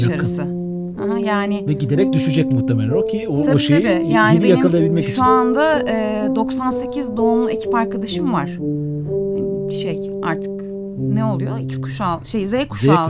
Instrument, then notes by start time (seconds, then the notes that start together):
tuba
0.00 F3
0.98 G3
1.94 C4
2.88 A3
3.35 D4
3.84 E4
4.75 G3
5.24 A3
5.72 B3
6.20 C4
6.68 B3
7.16 A3
7.64 G3
8.10 F3
8.58 D3
9.06 G3
10.96 C3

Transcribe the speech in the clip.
Yakın. arası. Aha, yani Ve giderek düşecek muhtemelen o ki o, tabii o şeyi tabii. Yani benim yakalayabilmek şu için. anda e, 98 doğumlu ekip arkadaşım var. Hani şey artık ne oluyor? X kuşağı şey Z kuşağı